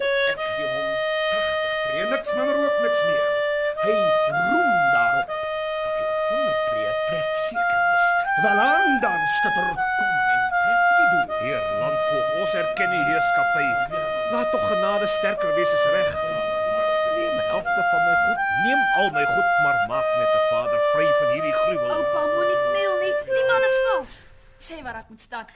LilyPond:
\new Staff \with { instrumentName = "clarinet" } { \time 4/4 \tempo 4 = 80 cis''8 dis''2~ dis''8 d''4~ | d''4 dis''8. f''4~ f''16 dis''4~ | dis''2 f''4 g''4 | gis''4 fis''4 f''4 dis''4~ |
dis''4 f''4. dis''4.~ | dis''8 d''4 dis''2 f''8~ | f''8 g''4 f''4 dis''4 d''8~ | d''8 dis''8 d''2 c''4 | }